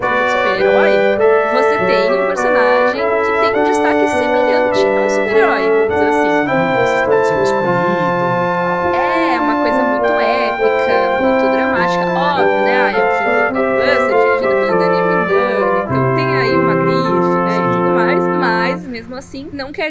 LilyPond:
<<
  \new Staff \with { instrumentName = "trumpet" } { \time 4/4 \tempo 4 = 102 d''4 g''4 e''2 | d''4 e''4 fis''2 | e''2 fis''4 g''4 | a''1~ |
a''4 g''2. | a''4 g''4 f''4 e''4 | f''8 e''8 d''2 c''4~ | c''4 a'2. | }
  \new Staff \with { instrumentName = "horn" } { \time 4/4 b'8 cis''8 d''2 cis''4 | b'4 a'2 b'4~ | b'4 a'2 c''4~ | c''1 |
d''2 c''2~ | c''4 b'4 c''8 d''8 c''4~ | c''2 b'4 g'4~ | g'4 f'2. | }
  \new Staff \with { instrumentName = "trombone" } { \time 4/4 fis'4 b'4 a'4. g'8 | fis'4 e'4 d'2~ | d'4 cis'4 d'4 e'4~ | e'4 f'2.~ |
f'2 e'8 f'8 e'4 | f'8 e'8 d'4 a'4 g'4 | f'8 g'8 a'4 g'8 f'8 e'4 | c'1 | }
  \new Staff \with { instrumentName = "tuba" } { \time 4/4 b4 g4 a4 fis4 | b4 cis'4 d'4 b4 | g4 a4 d'4 c'8 ais8 | a8 g8 f2 f'8 e'8 |
d'8 c'8 ais4 a8 ais8 c'4 | f4 g4 a8 b8 c'8 b8 | a8 g8 f4 g4 c4 | e4 f2. | }
>>